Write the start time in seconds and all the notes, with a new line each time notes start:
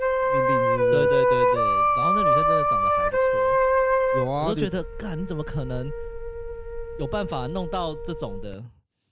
0.00 C5
0.77 B4
1.55 D5
3.12 C5
4.28 A#4